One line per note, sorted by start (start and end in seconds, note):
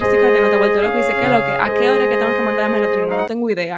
0.00 0.84 G#3
0.00 3.08 G#4
0.00 0.81 C5
0.00 0.80 D#5
0.80 1.22 C#4
0.80 1.63 C#5
0.80 1.63 F5
1.22 1.63 C#3
1.63 3.28 G#3
1.63 3.28 C5
1.63 3.07 D#5
3.09 3.28 D#4
3.09 3.18 F5
3.18 3.28 F#5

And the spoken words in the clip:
circadiano te ha vuelto loco y dice, ¿qué es lo que? ¿A qué hora que tengo que mandar melatonina? No tengo idea.